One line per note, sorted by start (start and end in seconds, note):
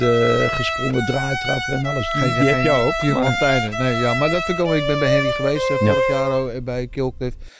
0.00 0.92 E5
0.93 1.84 F#5
1.84 3.21 E5
3.21 3.68 F5
3.72 4.64 E5
4.65 5.54 D5
5.54 6.46 C5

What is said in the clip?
eh, gesprongen draaitrappen en alles. Die, die heb je ook. Tierenlantijnen. Nee, ja, maar dat vind ik ook. Ik ben bij Henry geweest eh, Ja. vorig jaar bij Killcliff.